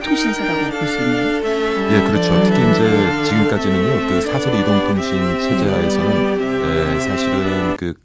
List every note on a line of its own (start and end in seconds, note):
0.00 0.36 D#4
0.00 0.74 D#4
0.00 0.71 A#4
0.00 0.70 G5
0.36 1.42 D4
0.70 1.41 D4
0.70 4.59 A4
0.70 1.41 F5
1.41 1.75 A3
1.41 2.14 C#4
1.41 2.13 E5
1.75 2.11 G3
2.13 2.46 F3
2.13 3.55 D4
2.13 2.49 D5
2.46 2.82 E3
2.46 2.82 E5
2.82 3.53 D3
2.82 3.53 F5
3.53 4.23 A3
3.53 4.24 C4
3.53 4.25 E5
4.24 4.96 B3
4.24 4.94 D4
4.24 4.95 D5
4.60 7.76 G4
4.95 5.66 C4
4.95 5.66 E5
5.66 6.39 G3
5.66 6.36 B3
5.66 6.39 D5
6.36 7.06 C3
6.36 7.42 C4
6.36 7.76 E5
7.06 7.42 C4
7.42 7.76 B3
7.42 7.76 D4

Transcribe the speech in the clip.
통신사라고 볼수 있나요? 예, 그렇죠. 특히 음. 이제 지금까지는요, 그 사세리 이동통신 체제 네. 하에서는 에, 사실은 그